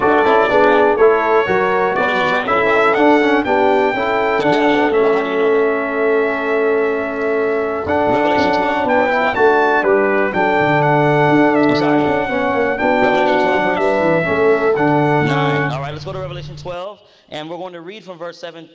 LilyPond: <<
  \new Staff \with { instrumentName = "trumpet" } { \time 4/4 \tempo 4 = 122 d''2 cis''2 | d''4 e''4 fis''4 g''4~ | g''4 fis''4 e''2~ | e''1 |
fis''2 g''4 a''4 | b'4 g''4 fis''4. e''8 | fis''2 g''4 fis''4 | e''2 fis''2 | }
  \new Staff \with { instrumentName = "horn" } { \time 4/4 a'4 gis'4 a'4 ais'4 | b'4 a'2 g'4 | a'1~ | a'1~ |
a'2 b'4 d'4~ | d'4 a'2.~ | a'4 cis''4 fis'2 | b'4 a'2. | }
  \new Staff \with { instrumentName = "trombone" } { \time 4/4 fis'8 e'8 d'4 e'4 fis'4~ | fis'4 e'4 d'8 cis'8 d'4 | e'4 d'4 cis'2~ | cis'1 |
d'2~ d'8 e'8 fis'4 | g'4 d'2.~ | d'4 cis'4 d'2~ | d'4 cis'4 d'4 cis'4 | }
  \new Staff \with { instrumentName = "tuba" } { \time 4/4 d'8 cis'8 b4 a4 fis4 | b4 cis'4 d'4 b4 | cis'4 d'4 a2~ | a1 |
d'4 cis'4 b4 a4 | g4 fis8 d4. d'4~ | d'8 cis'8 b8 ais8 b4. fis8 | g8 e8 a4 d2 | }
>>